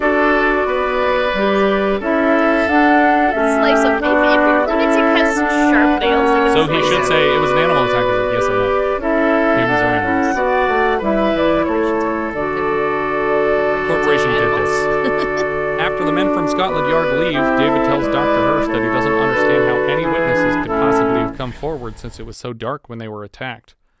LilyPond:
<<
  \new Staff \with { instrumentName = "flute" } { \time 4/4 \tempo 4 = 90 d''2. e''4 | fis''4 e''4 d''4 e''4 | fis''2 d''2~ | d''4. e''4 fis''4.~ |
fis''8 e''8 d''8 cis''4 d''4.~ | d''1~ | d''2 e''4 d''4 | cis''4 b'2 a'4 | }
  \new Staff \with { instrumentName = "oboe" } { \time 4/4 a'4 b'2 a'4~ | a'4. g'8 fis'4 a'4~ | a'8 b'8 cis''4 b'2~ | b'4. a'2 d''8~ |
d''8 b'4 a'2~ a'8~ | a'1~ | a'4 b'4 g'8 a'8 b'4 | a'2 gis'4 e'4 | }
  \new Staff \with { instrumentName = "clarinet" } { \time 4/4 fis'2 g'4 e'4 | d'4 cis'4 d'4 e'4 | d'4 cis'4 fis'2~ | fis'8 g'4 e'4 d'8 e'8 fis'8~ |
fis'8 e'2 fis'4.~ | fis'1~ | fis'2 e'2~ | e'4 fis'4 e'8 d'8 cis'4 | }
  \new Staff \with { instrumentName = "bassoon" } { \time 4/4 d'4 b4 g4 cis'4 | d'4 a4 b4 cis'4 | d'4 ais4 b2~ | b4. cis'4 d'8 cis'8 b8 |
a8 g8 e8 a4 d4.~ | d1 | d'4 b4 c'4 gis4 | a4 d4 e4 a,4 | }
>>